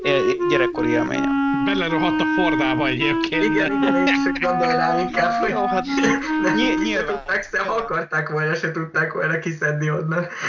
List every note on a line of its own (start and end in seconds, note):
0.00 0.36 F#4
0.36 0.72 F4
0.72 1.08 D#4
1.10 1.84 C#4
1.86 2.96 D#4
2.96 3.29 E4
3.29 3.64 D#4
3.64 4.37 C#4
4.40 5.11 B3
5.11 5.48 A#3
5.49 5.84 B3
5.84 6.20 C#4
6.23 6.96 D#4